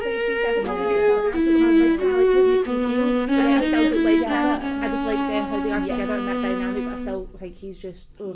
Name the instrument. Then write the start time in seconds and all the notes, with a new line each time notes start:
viola
0.00 A#4
0.66 G#4
1.33 E4
1.98 F#4
2.65 B3
3.28 C#4
3.60 D#4
3.94 E4
4.27 D4
4.60 C#4
5.88 B3